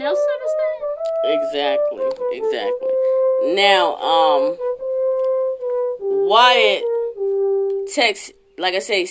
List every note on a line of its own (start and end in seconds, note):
0.00 0.39 D5
0.39 0.79 D#5
0.80 0.97 D5
0.97 1.57 E5
1.62 1.97 D5
1.97 2.17 C5
2.17 2.37 B4
2.39 2.59 A4
2.59 2.79 B4
2.79 3.58 C5
3.58 3.98 D5
4.00 4.57 C5
4.57 4.77 B4
4.79 5.59 C5
5.59 5.99 B4
5.99 6.39 G4
6.40 6.79 C5
6.79 7.15 A#4
7.15 7.95 G4